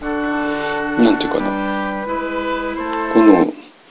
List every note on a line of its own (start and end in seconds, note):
0.00 1.37 D3
0.00 2.05 D4
0.00 1.37 F#4
0.00 1.38 A4
1.37 2.06 G3
1.37 2.06 G4
1.37 2.75 B4
2.05 2.75 G#3
2.05 3.43 E4
2.05 2.76 B4
2.75 3.44 A3
2.75 3.44 A4
2.75 3.44 C5